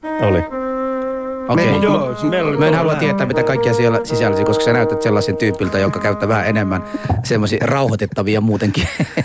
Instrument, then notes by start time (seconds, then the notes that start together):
bassoon
0.03 D#4
0.49 C4
1.53 G3
2.03 G#3
2.54 A#3
2.76 G#3
3.01 G3
3.31 D#3
3.53 A#3
4.07 D#3
5.61 G#3